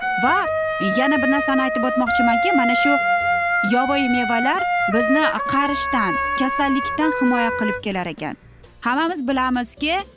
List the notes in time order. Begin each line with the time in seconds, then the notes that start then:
0.00 F#5
0.43 D#5
2.06 F5
3.70 F#5
4.57 F5
4.91 D#5
5.37 C#5
7.00 B4